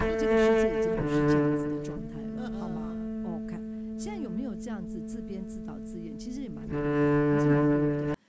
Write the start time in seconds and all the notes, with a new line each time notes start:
0.00 A3
0.98 D3
1.96 A3
6.71 D3